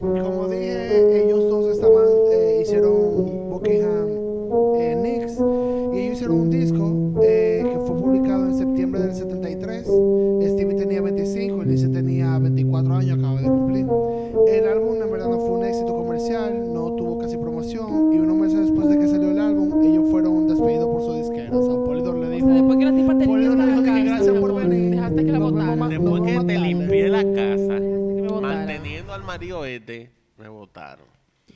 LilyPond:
\new Staff \with { instrumentName = "tuba" } { \time 4/4 \tempo 4 = 67 fis4 gis4 a4 gis8 fis8 | gis4 ais4 b4 e4 | a8 b8 c'4 fis4 g4~ | g4 c2 c'8 ais8 |
a4 ais2. | dis'4 d'4 dis'4 ais4 | b4 c'2 g8 f8 | dis4 f4 g2 | }